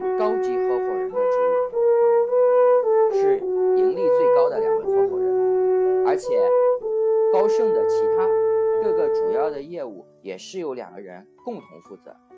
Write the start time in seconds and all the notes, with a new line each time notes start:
0.00 F#4
1.12 B4
1.73 A#4
2.28 B4
2.83 A4
3.10 G4
3.40 F#4
3.95 B4
4.54 A4
4.83 G4
5.08 F#4
6.22 B4
6.81 A4